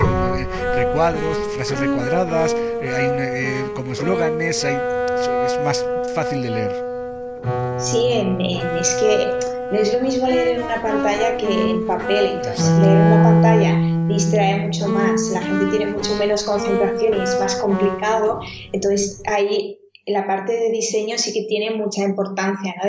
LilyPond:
\new Staff \with { instrumentName = "double bass" } { \time 4/4 \tempo 4 = 105 fis4 b4 gis4 cis'8 b8 | ais4 b4 gis4 ais4 | b1~ | b4 b,2 b4~ |
b2 e'8 dis'8 cis'8 b8 | a4 b4 e2~ | e2 a4 d'4 | gis4 ais4 b4 fis4 | }